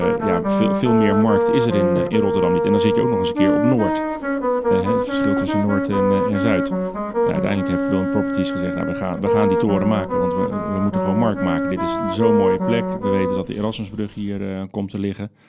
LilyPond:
\new Staff \with { instrumentName = "bassoon" } { \time 4/4 \tempo 4 = 143 ais8 a8 g4 a4 ais4 | f4 ais2. | d'4 dis'4 cis'8 b8 ais8 b8 | cis'4 dis'8 cis'8 b4 cis'4 |
fis8 gis8 ais8 fis8 cis'2~ | cis'2 ais4 fis4 | b4 gis4 fis4 cis'4 | e'4 ais4 fis4 b4 | }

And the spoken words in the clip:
ja, veel, veel meer markt is er in, in Rotterdam niet. En dan zit je ook nog eens een keer op Noord. Eh, het verschil tussen Noord en, eh, en Zuid. Nou, uiteindelijk heeft Willem Properties gezegd, nou, we, gaan, we gaan die toren maken, want we, we moeten gewoon markt maken. Dit is zo'n mooie plek. We weten dat de Erasmusbrug hier uh, komt te liggen.